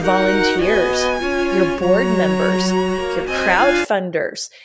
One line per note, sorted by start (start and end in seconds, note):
0.00 0.59 D#4
0.00 1.19 F#4
0.00 0.57 A#4
0.00 0.60 F#5
0.57 1.21 B3
0.57 1.17 D#5
0.57 1.79 G#5
1.19 1.80 C#4
1.19 1.78 F4
1.19 3.27 C#5
1.78 2.97 F#3
1.78 3.57 F#4
1.78 3.26 A#5
2.97 3.26 A#3
3.26 3.57 C4
3.26 3.56 D#5
3.26 3.85 G#5
3.57 3.85 D4
3.57 3.85 F4
3.57 3.85 F5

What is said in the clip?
volunteers, your board members, your crowd funders.